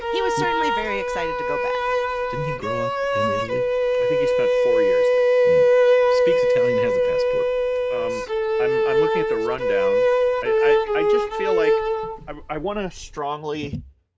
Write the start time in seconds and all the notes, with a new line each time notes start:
0.00 A#4
0.85 B4
2.62 C#5
3.48 B4
8.27 A4
9.58 B4
10.43 A4
10.87 G#4
11.29 A4